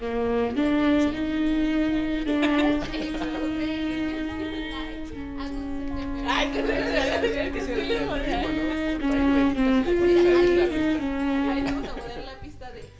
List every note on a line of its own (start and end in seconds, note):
0.00 0.56 A#3
0.56 1.12 D4
1.12 2.25 D#4
2.25 2.83 D4
2.88 5.13 D#4
5.13 8.42 C#4
8.42 8.99 D#4
9.01 9.55 C#4
9.55 9.83 C4
9.85 10.70 F4
10.70 10.98 D#4
10.98 11.84 C#4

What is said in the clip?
Aquí. Era de January, February, March, April, May, June, July, August, September. Ay, que se Hay que ser el, ritmo, ¿no? Tú ahí lo editas y le pones ahí la es. pista. Ahí le vamos a poner la pista de